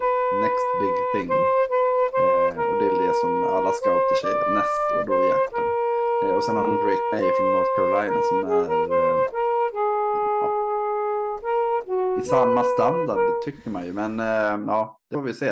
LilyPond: \new Staff \with { instrumentName = "saxophone" } { \time 4/4 \tempo 4 = 142 b'2. c''4 | b'4 c''4 ais'2~ | ais'4 c''4 d''2 | c''4 ais'2.~ |
ais'4 c''2 ais'4 | gis'8 ais'8 c''4 ais'4 gis'4~ | gis'2. ais'4 | fis'4 b'2 ais'4 | }